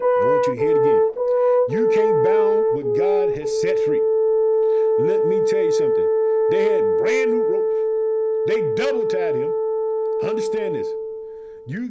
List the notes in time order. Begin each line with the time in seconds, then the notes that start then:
0.00 B4
0.57 A4
1.16 B4
1.69 A4
2.81 G#4
3.41 A4